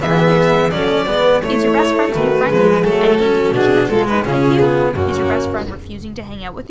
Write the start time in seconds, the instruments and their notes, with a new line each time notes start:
0.00 double bass E3, cello B3, horn G#4, violin E5
0.70 double bass F#3, cello C#4, horn A4, violin D5
1.05 double bass G#3, cello B3, horn B4
1.41 double bass A3, cello A3, horn E4, violin C#5
2.14 double bass D#3, horn F#4, violin B4
2.47 double bass F3, cello G#3, horn G#4
2.84 double bass F#3, cello A3, violin A4
3.19 cello C#4, horn F#4
3.51 double bass B2, cello D4, violin G#4
3.89 cello G#3, horn F4, violin A4
4.06 horn D#4, violin B4
4.24 double bass C#3, cello C#4, horn F4, violin G#4
4.59 cello B3
4.94 double bass F#2, cello A#3, horn C#4, violin F#4